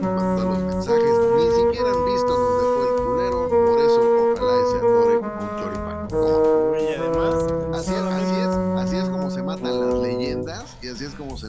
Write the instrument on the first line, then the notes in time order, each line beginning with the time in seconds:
bassoon
0.00 F#3
0.86 A#3
1.76 B3
3.49 A#3
4.37 B3
4.80 A#3
5.20 G#3
6.11 D#3
6.95 E3
7.85 F#3
9.58 B2